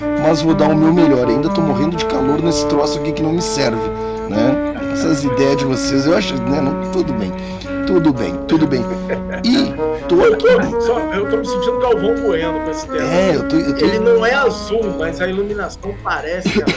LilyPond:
\new Staff \with { instrumentName = "bassoon" } { \time 4/4 \tempo 4 = 126 d'4 g4 d'8 d8 g4 | a4 d2 a4~ | a4 d'4 cis'4 b4 | cis'4 fis2. |
cis'4 cis4 fis2 | cis8 dis8 cis4 fis8 ais8 dis'8 cis'8 | b4 cis'4 dis'4 c'4 | cis'4 fis4 gis4 cis4 | }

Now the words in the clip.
mas vou dar o meu melhor. Ainda estou morrendo de calor nesse troço aqui que não me serve, né? Essas ideias de vocês, eu acho, né? Não, tudo bem, tudo bem, tudo bem. E tô... Eu, tô, só, eu tô me sentindo Galvão Bueno com esse terno. É, eu tô, eu tô... Ele não é azul, mas a iluminação parece azul.